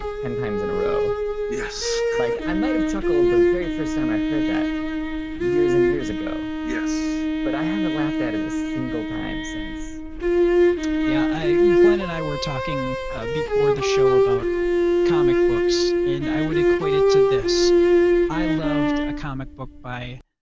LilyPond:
\new Staff \with { instrumentName = "viola" } { \time 4/4 \tempo 4 = 100 gis'2. ais'4 | dis'4 f'4 dis'2~ | dis'4 f'4 dis'2~ | dis'1~ |
dis'4 f'4 dis'4 f'4 | c''2 ais'8 gis'8 g'4 | f'2. dis'8 f'8 | g'4 f'4. dis'8 d'4 | }